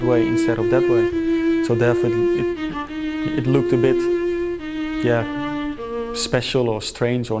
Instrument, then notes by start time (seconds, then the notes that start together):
viola
0.00 E4
0.58 F4
1.11 E4
1.71 F4
2.56 D#4
2.72 D4
2.88 D#4
3.44 F4
4.59 D#4
5.18 D4
5.77 A#3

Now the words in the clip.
way instead of that way. So therefore, it, it, it looked a bit, yeah, special or strange or